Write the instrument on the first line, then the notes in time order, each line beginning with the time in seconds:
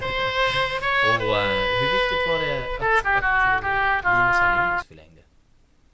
oboe
0.00 C5
0.81 C#5
1.19 B4
2.81 A4
3.04 G4
3.21 F#4
3.62 G4
4.03 F4